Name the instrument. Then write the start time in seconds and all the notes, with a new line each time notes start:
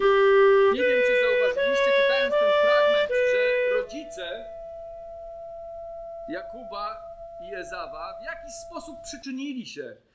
clarinet
0.00 G4
0.77 B4
1.56 C#5
2.30 D5
3.09 B4
3.84 E5